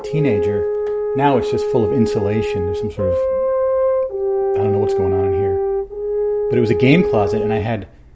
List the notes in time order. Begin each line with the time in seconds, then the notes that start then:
0.00 G#4
2.97 C5
4.09 G4
5.90 G#4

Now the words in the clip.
teenager. Now it's just full of insulation. There's some sort of I don't know what's going on in here. But it was a game closet, and I had